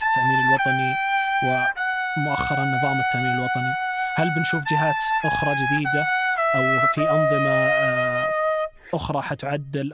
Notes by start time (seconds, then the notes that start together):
0.00 A5
0.58 G5
1.75 F#5
4.65 A5
5.22 G#5
5.83 F#5
6.37 E5
6.97 D#5